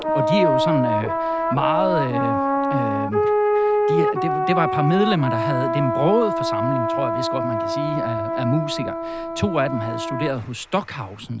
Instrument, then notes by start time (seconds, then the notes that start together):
trombone
0.00 D#4
1.05 E4
1.57 D#4
2.08 C#4
3.11 G#4
4.15 F#4
5.17 E4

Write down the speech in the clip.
og de er jo sådan uh, meget... Uh, uh, de, det, det var et par medlemmer, der havde... Det er en broget forsamling, tror jeg, hvis godt man kan sige, af, af musikere. To af dem havde studeret hos Stockhausen,